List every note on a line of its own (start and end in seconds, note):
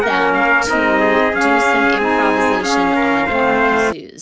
0.00 0.68 A#3
0.00 0.66 C#4
0.00 0.99 A#4
0.00 0.33 F#5
0.34 0.66 F5
0.66 1.32 C4
0.66 1.31 D#4
0.66 1.34 D#5
0.99 2.95 G#4
1.32 1.97 C#4
1.32 2.00 C#4
1.32 1.97 F5
1.97 2.60 C4
1.97 2.63 D#4
1.97 2.62 G#5
2.60 3.26 C#4
2.60 3.28 C#4
2.60 3.93 F5
2.95 3.26 A#4
3.26 3.93 A3
3.26 3.93 C4
3.26 3.91 C5